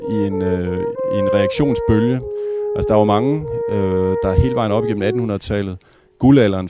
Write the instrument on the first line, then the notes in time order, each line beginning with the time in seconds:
horn
0.00 A#4
0.30 A4
0.64 A#4
0.94 C5
1.54 A#4
2.19 G#4
3.41 A#4
4.66 G#4
4.99 F#4